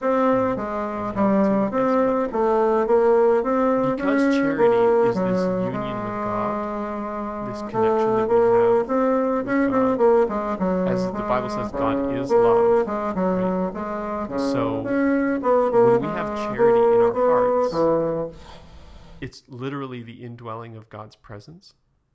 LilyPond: \new Staff \with { instrumentName = "bassoon" } { \time 4/4 \tempo 4 = 105 c'4 gis4 g4 c'4 | a4 ais4 c'4 cis'4 | ais4 fis4 gis2~ | gis4. a4 ais4 c'8~ |
c'8 cis'8 c'8 ais8 gis8 fis4 gis8~ | gis8 cis4 ais4 gis8 fis4 | gis4 cis4 cis'4 b8 ais8 | gis4 ais4 b4 e4 | }